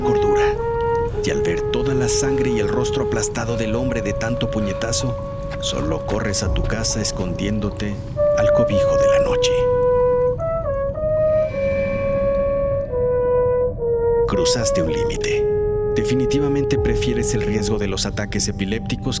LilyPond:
\new Staff \with { instrumentName = "horn" } { \time 4/4 \tempo 4 = 107 gis'4 ais'4 gis'2~ | gis'2 cis''2~ | cis''1~ | cis''2~ cis''8 d''4 cis''8~ |
cis''8 b'2 e''8 cis''8 dis''8~ | dis''8 cis''2~ cis''8 b'4~ | b'8 ais'4 b'8 cis''8 ais'8 gis'4~ | gis'1 | }